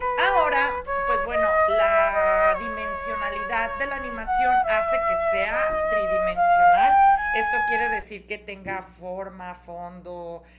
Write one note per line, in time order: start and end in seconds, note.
0.00 0.84 B4
0.85 1.28 C#5
1.30 1.68 D#5
1.68 2.10 E5
2.13 2.54 D#5
2.54 4.23 C#5
4.24 4.63 F#5
4.63 5.47 E5
5.49 6.33 D#5
6.35 6.76 F5
6.76 7.16 G5
7.16 8.01 G#5